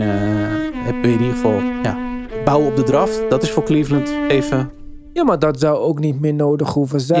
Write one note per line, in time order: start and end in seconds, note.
0.00 0.72 D#4
0.72 2.28 B3
2.30 3.86 A3
3.91 4.69 D4